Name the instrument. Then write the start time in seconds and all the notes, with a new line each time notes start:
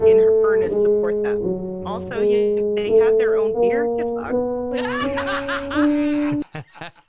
tuba
0.00 A3
0.69 G#3
1.43 F#3
2.14 G#3
2.88 A3
3.54 A#3
4.30 B3
5.02 C#4
5.73 D4